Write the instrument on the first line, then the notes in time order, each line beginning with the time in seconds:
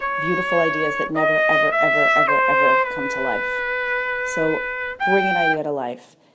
trumpet
0.00 C#5
1.14 D#5
1.71 E5
2.27 C5
2.84 B4
4.99 G5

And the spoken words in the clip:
beautiful ideas that never, ever, ever, ever, ever come to life. So bring an idea to life.